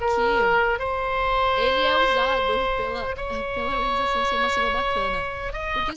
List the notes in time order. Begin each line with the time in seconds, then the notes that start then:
0.00 A#4
0.78 C5
3.17 C#5
5.53 D#5